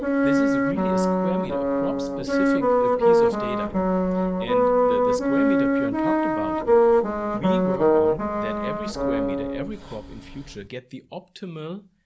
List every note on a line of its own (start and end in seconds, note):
0.00 0.74 C#4
0.75 1.47 F#3
1.47 2.21 C#3
2.26 2.60 C#4
2.60 2.97 B3
2.99 3.31 A#3
3.31 3.68 G#3
3.73 4.46 F#3
4.46 5.18 B3
5.18 5.91 C#4
5.91 6.65 D#4
6.66 7.02 A#3
7.02 7.39 G#3
7.42 7.77 F#3
7.77 8.14 D#3
8.18 8.92 G#3
8.93 9.67 C#3